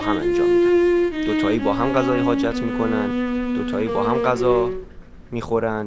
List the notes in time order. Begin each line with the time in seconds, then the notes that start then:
0.00 D#4
0.20 F4
1.12 D#4
1.58 C#4
2.51 B3
3.86 A#3
4.34 F#3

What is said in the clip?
هم انجام میدن. دوتایی با هم غذای حاجت می‌کنن دوتایی با هم غذا می‌خورن